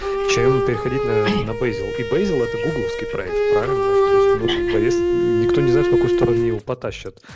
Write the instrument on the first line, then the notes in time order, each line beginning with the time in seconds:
viola
0.01 G4
0.73 G#4
1.47 A#4
3.27 G#4
3.66 G4
4.39 F4